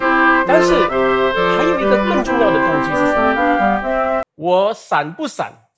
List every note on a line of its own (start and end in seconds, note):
0.00 0.44 C4
0.00 0.45 E4
0.00 0.45 G4
0.00 0.66 C5
0.45 0.87 F3
0.45 0.89 F4
0.45 0.67 A4
0.66 0.89 B4
0.66 0.89 D5
0.87 1.32 C3
0.87 1.32 G4
0.87 1.80 C5
0.87 1.33 E5
1.32 1.80 F3
1.32 1.77 A4
1.32 2.25 D5
1.78 2.23 G3
1.78 2.01 G4
1.78 2.24 B4
2.02 2.24 F4
2.23 2.68 C3
2.23 2.91 E4
2.23 4.23 G4
2.23 2.89 C5
2.69 2.89 C4
2.89 3.12 B3
2.89 3.14 D4
2.89 3.34 D5
3.15 3.35 A3
3.15 3.37 C4
3.34 3.57 B3
3.34 3.59 D4
3.34 3.79 F5
3.58 3.81 G3
3.58 3.81 B3
3.81 4.23 C4
3.81 4.23 E5